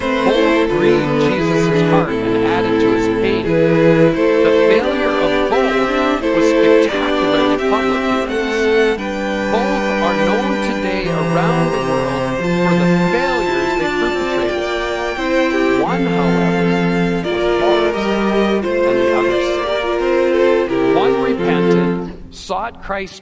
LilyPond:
<<
  \new Staff \with { instrumentName = "violin" } { \time 4/4 \tempo 4 = 87 c''4 b'2 a'4~ | a'4 b'4 c''4 d''4 | e''4 c''4 d''4 e''4 | fis''4 g''2. |
ais''2 a''2~ | a''4 g''2 f''4~ | f''4 d''4 dis''4 c''4 | d''4 c''4 ais'4 a'4 | }
  \new Staff \with { instrumentName = "violin" } { \time 4/4 b'8 a'4. gis'4 e'4~ | e'4 gis'4 a'4 g'4~ | g'4 a'4 g'2 | a'4 b'2. |
c''1 | d''2 c''8 g'8 a'4~ | a'4 ais'2 c''4~ | c''8 ais'4 a'8 g'4 f'4 | }
  \new Staff \with { instrumentName = "viola" } { \time 4/4 c'8 e'8 f'8 b8 e'8 d'8 c'4~ | c'4 e'2 d'4 | c'8 d'8 e'4 d'4 c'4~ | c'4 d'2. |
g'2 f'2~ | f'2 e'4 c'4~ | c'4 f'4 g'4 f'4~ | f'8 g'16 f'4~ f'16 e'8 c'4. | }
  \new Staff \with { instrumentName = "cello" } { \time 4/4 a4 d4 e4 a,4~ | a,4 e4 a4 b4 | c'4 a4 b4 c'4 | a4 g2. |
e4 c4 f4 f'8 e'8 | d'8 c'8 ais4 c'4 f4~ | f4 ais8 a8 g4 a4 | ais4 c'4 c4 f4 | }
>>